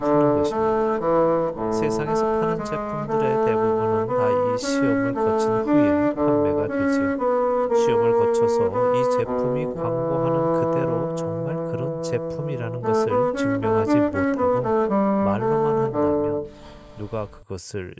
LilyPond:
\new Staff \with { instrumentName = "bassoon" } { \time 4/4 \tempo 4 = 117 d4 a4 e4 a,4 | a4 gis4 a2 | b4 cis'4 a4 d'4 | d4 cis'4 b4 ais4~ |
ais4 b4 b,4 e4~ | e1~ | e4 a8 b8 cis'8 a8 d'8 cis'8 | b8 a8 g4 a4 d4 | }